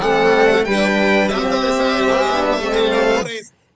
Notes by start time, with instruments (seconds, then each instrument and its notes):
0.00 cello A3, horn C4, viola A4, violin F#5
0.64 cello G3, horn D4, viola B4, violin G5
1.28 cello C4, horn C4, viola G4, violin E5
2.27 cello B3, horn D4
2.58 cello A3, horn C4, viola A4
2.90 violin F5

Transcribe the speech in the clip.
Ay, Dios mío. Ya ustedes saben, hoy ando en labores